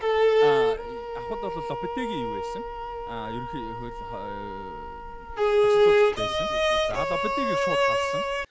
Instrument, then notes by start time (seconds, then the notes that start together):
violin
0.00 A4
0.76 A#4
5.36 G#4
6.16 D#5
6.94 C#5